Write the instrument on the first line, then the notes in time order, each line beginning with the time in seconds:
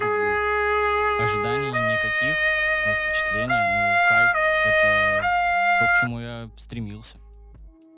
trumpet
0.00 G#4
1.72 D#5
3.48 F5
4.34 D#5
5.22 F5